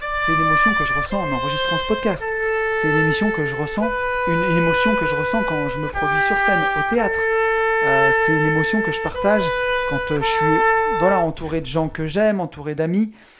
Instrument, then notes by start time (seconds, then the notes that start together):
oboe
0.00 D5
1.10 C5
2.20 A4
3.80 B4
5.93 G4
6.96 A4
9.14 B4
10.20 A4